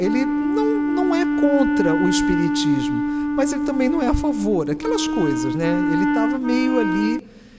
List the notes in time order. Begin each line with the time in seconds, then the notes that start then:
0.00 D4
4.79 D#4
5.59 D4
6.39 D#4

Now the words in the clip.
Ele não, não é contra o espiritismo, mas ele também não é a favor. Aquelas coisas, né? Ele estava meio ali